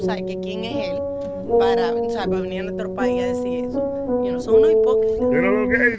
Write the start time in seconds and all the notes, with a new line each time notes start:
0.00 F#3
0.70 C#4
1.49 A#3
2.24 F#3
2.98 B3
3.73 C#4
4.07 B3
4.48 A3
5.19 B3